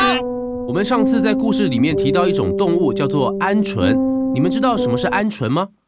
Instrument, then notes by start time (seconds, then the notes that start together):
tuba
0.00 B3
0.94 C4
1.90 G3
3.79 C4
4.75 B3